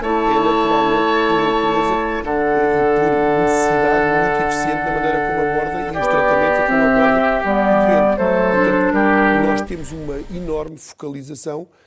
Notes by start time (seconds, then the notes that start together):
0.00 A3 E4 C#5 A5
2.23 D3 D4 A4 F#5
5.93 B3 G4 D5
6.66 C4 E5
7.44 G3 B3 D5
8.17 F#3 A3 A4 C5
8.53 D4
8.91 G3 G4 A#4